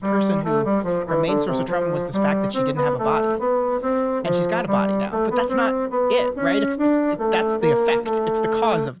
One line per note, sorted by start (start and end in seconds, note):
0.02 0.44 G3
0.44 0.64 A3
0.64 0.83 G3
0.83 1.04 F3
1.06 1.26 E3
1.26 1.47 D3
1.47 1.67 C3
1.67 2.09 F3
2.13 2.53 G3
2.53 2.74 C4
2.75 2.97 B3
2.98 3.38 A3
3.38 3.80 B3
3.81 4.23 C4
4.23 4.65 F3
4.66 5.09 G3
5.11 5.30 A3
5.30 5.48 B3
5.48 5.89 C4
5.89 6.32 B3
6.36 6.77 C#4
6.77 7.18 D4
7.18 7.60 A3
7.60 8.02 A#3
8.04 8.88 A3